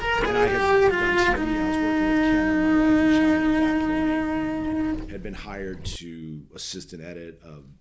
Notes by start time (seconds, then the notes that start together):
0.00 A#4
0.25 G#4
0.46 G4
0.90 F4
1.35 D#4